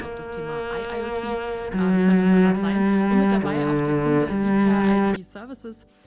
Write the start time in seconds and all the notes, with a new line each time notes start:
0.00 A#3
1.73 F#3
2.55 G3
3.42 D3
4.29 G3